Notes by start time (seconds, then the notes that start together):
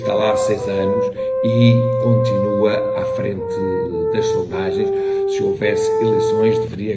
0.00 C5
0.57 B4
1.15 C5
3.37 A#4
3.90 A4
4.49 G4
5.59 A4